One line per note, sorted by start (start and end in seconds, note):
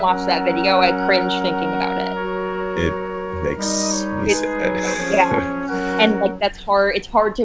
0.00 3.53 F#3
0.00 2.15 F#5
0.06 2.17 C#4
0.06 4.27 A#4
2.15 3.57 F#4
2.15 3.56 C#5
3.57 4.27 G3
3.57 4.98 D#4
3.57 3.91 D#5
3.91 4.26 C#5
4.27 4.62 G#3
4.27 5.66 G#4
4.27 4.98 B4
4.62 4.97 F#3
4.97 5.67 F3
4.97 6.39 C#4
4.97 5.68 C#5
5.66 6.41 F#3
5.66 6.37 F#4
5.66 6.38 A#4